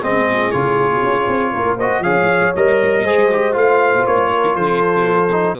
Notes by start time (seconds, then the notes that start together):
0.00 G#3 C4 G#4 D#5
0.51 C#3 F4 C#5
1.02 C#4
1.27 C4
1.53 A#3 A#4
1.76 F#4 C5 D#5
1.99 F3 G#4 C#5 F5
2.55 G3 A#4 D#5
3.03 G#3 G#4 C5
3.32 G4
3.52 A3 F4 F5
4.06 A#3 C#5
4.33 A#4
4.54 F3 A4 C5
5.31 D#4